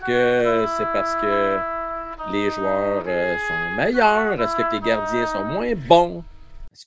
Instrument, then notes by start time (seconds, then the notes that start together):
oboe
0.00 F#4
0.43 E4
2.17 D#4
3.05 G#4
3.92 F#4
4.37 E4
4.80 D#4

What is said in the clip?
que c'est parce que les joueurs euh, sont meilleurs? Est-ce que les gardiens sont moins bons? Est-ce